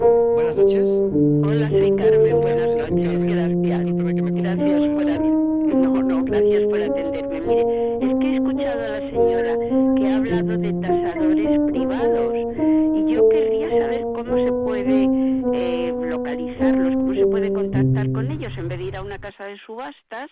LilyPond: \new Staff \with { instrumentName = "tuba" } { \time 4/4 \tempo 4 = 105 ais4 g4 d4 g8 a8 | ais4 f2. | d'4 dis'4 c'4 gis4 | cis'4 ais4 c'4 cis'4 |
ais4 c'4 f4 f'8 dis'8 | d'8 c'8 ais4 dis'4 a4 | ais4 b4 c'4 b4~ | b4 c'4 g4 c4 | }